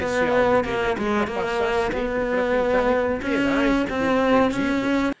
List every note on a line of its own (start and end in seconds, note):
0.00 0.64 B3
0.64 0.96 A#3
0.97 1.27 G#3
1.27 1.91 A#3
1.91 3.21 B3
3.21 3.86 C#4
3.89 4.51 C4
4.51 5.13 C#4